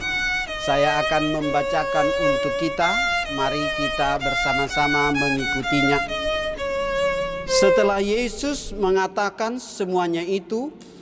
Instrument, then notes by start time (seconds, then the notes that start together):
violin
0.00 F#5
0.46 D#5
1.41 C#5
2.80 F5
3.25 D#5
4.20 F5
4.69 F#5
5.14 G#5
5.38 F#5
5.62 F5
6.08 D#5
6.57 C#5
7.46 C5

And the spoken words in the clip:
Saya akan membacakan untuk kita, mari kita bersama-sama mengikutinya. Setelah Yesus mengatakan semuanya itu,